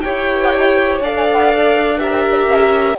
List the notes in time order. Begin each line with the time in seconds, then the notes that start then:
0.00 E4 G4 C#5 G5
1.00 D4 A4 D5 F5
1.97 G4 A#4 E5
2.47 C#4